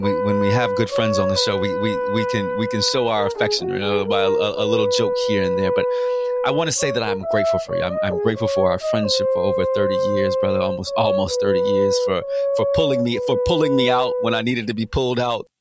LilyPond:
\new Staff \with { instrumentName = "horn" } { \time 4/4 \tempo 4 = 133 b'2 cis''4 b'4~ | b'2. ais'8 gis'8 | fis'8 gis'8 ais'4 b'2~ | b'2. cis''8 b'16 ais'16 |
e''4 cis''8 dis''8 gis'8 cis''4 dis''8 | c''1 | cis''4 b'2 cis''4~ | cis''4 b'2. | }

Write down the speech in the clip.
we, when we have good friends on the show, we, we, we can, we can show our affection, you know, by a, a little joke here and there. But I want to say that I'm grateful for you. I'm, I'm grateful for our friendship for over 30 years, brother, almost, almost 30 years for, for pulling me, for pulling me out when I needed to be pulled out,